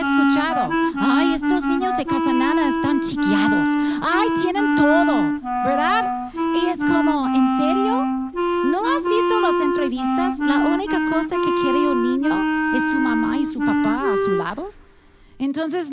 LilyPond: \new Staff \with { instrumentName = "clarinet" } { \time 4/4 \tempo 4 = 133 cis'4 b8 e'8 cis'4 d'8 cis'8 | b8 e'2~ e'8 d'4~ | d'4 e'4 d'2 | b2 e'4 d'4 |
c'2~ c'8 f'4 e'8 | f'2 c'4 d'4 | dis'4 f'2 dis'4~ | dis'2 d'4 g'4 | }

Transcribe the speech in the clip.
escuchado. Ay, estos niños de Casanana están chiquiados. Ay, tienen todo, ¿verdad? Y es como, ¿en serio? ¿No has visto las entrevistas? La única cosa que quiere un niño es su mamá y su papá a su lado. Entonces